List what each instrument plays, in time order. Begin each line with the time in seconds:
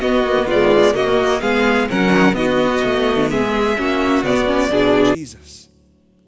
0.00 viola B3, cello B3, violin F#4 D#5
0.25 viola A#3
0.46 viola G#3, violin F4 D5
0.93 cello A#3, viola A#3, violin F#4 D#5
1.40 cello G#3, viola B3, violin G#4 F5
1.89 cello F#3, viola C#4, violin A#4 F#5
2.33 cello B3, viola B3, violin F#4 D#5
2.84 cello A3
3.30 cello G#3, violin G#4 E5
3.77 cello A#3, viola C#4, violin F#4
4.23 cello B3, viola B3, violin D5
4.46 viola C#4
4.69 cello B2, viola D4, violin G#4